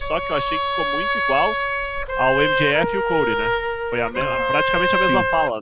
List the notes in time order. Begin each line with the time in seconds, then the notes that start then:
0.00 C#5
2.08 C5
2.73 A#4
4.13 C5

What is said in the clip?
só que eu achei que ficou muito igual ao MJF e o Cody, né, foi a me- Ah, praticamente a mesma sim. fala,